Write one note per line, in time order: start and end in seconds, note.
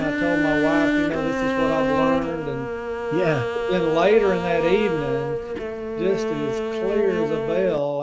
0.00 1.11 D4
1.14 2.22 C4
2.22 5.56 A#3
5.58 7.78 A3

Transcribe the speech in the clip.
I told my wife, you know, this is what I've learned. And yeah. Then later in that evening, just as clear as a bell,